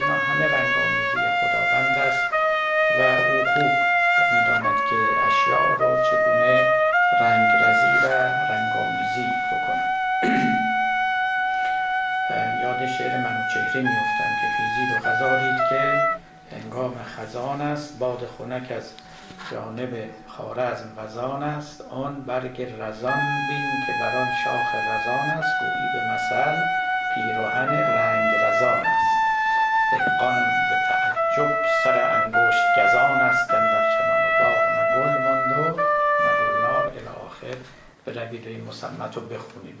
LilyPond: \new Staff \with { instrumentName = "trumpet" } { \time 4/4 \tempo 4 = 52 cis''4 f''4 dis''4 f''4 | cis''4 dis''4 f''4 fis''4~ | fis''1 | gis''4 fis''8 e''8 fis''2~ |
fis''1 | gis''2 fis''2 | e''4 a''4 fis''4 e''4 | f''4 e''2 d''4 | }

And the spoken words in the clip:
اینا همه رنگ آمیزی خداوند است و او خوب می‌داند که اشیاء رو چگونه رنگ رزی و رنگ آمیزی بکنند. یاد شعر منوچهره میفتم که خیزید و خزارید که انگام خزان است. باد خونک از جانب خارزم وزان است. آن برگ رزان بین که بران شاخ رزان است. گویی به مثل پیراهن رنگ رزان است. دهقان به تعجب سر انگشت گزان است. در چمن و باغ نه گل ماند و نه گلنار. الاخر بروید این مسمت رو بخونید.